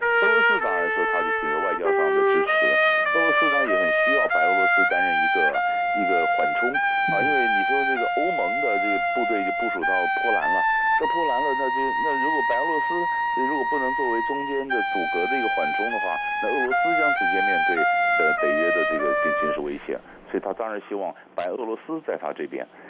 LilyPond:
\new Staff \with { instrumentName = "trumpet" } { \time 4/4 \tempo 4 = 98 ais'4 a'2 g'4 | dis''4 d''4 dis''4 f''4 | g''4 f''2 g''4~ | g''4 f''2. |
g''4 a''4 ais''2~ | ais''1 | g''2 gis''4~ gis''16 f''8. | g''4 f''4 dis''4 d''4 | }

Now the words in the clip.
俄罗斯当然说，他就仅在外交上的支持。俄罗斯当然也很需要白俄罗斯担任一个一个缓冲啊，因为你说这个欧盟的这个部队就部署到波兰了，到波兰了，那就那如果白俄罗斯如果不能作为中间的阻隔的一个缓冲的话，那俄罗斯将直接面对呃北约的这个军军事威胁，所以他当然希望白俄罗斯在他这边。